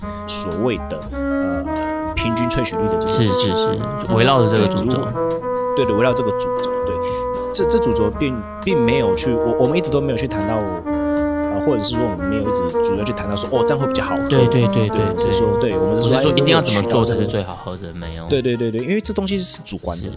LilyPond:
\new Staff \with { instrumentName = "bassoon" } { \time 4/4 \tempo 4 = 111 gis2 cis'4 dis'4 | e'4 a4 b8 a8 gis8 fis8 | e8 fis8 gis8 e8 b2~ | b2 ais4 gis4 |
ais4 dis2 dis'4 | d'2 dis'8 cis'8 b8 ais8 | gis4 ais8 c'8 cis'8 ais8 g8 a8 | ais4 dis4 f4 ais,4 | }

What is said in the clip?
所谓的呃平均萃取率的这个事情，是是是，围绕着这个主轴。对的，围绕这个主轴，对，这这主轴并并没有去，我我们一直都没有去谈到，呃，或者是说我们没有一直主要去谈到说，哦，这样会比较好喝。对对对对，是说，对我们是说一定要怎么做才是最好喝的？没有。对对对对，因为这东西是主观的。